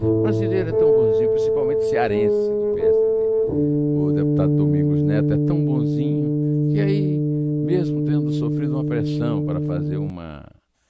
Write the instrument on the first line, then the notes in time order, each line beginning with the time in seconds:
tuba
0.00 A2
0.69 A3
2.08 G#3
2.78 A3
3.48 D3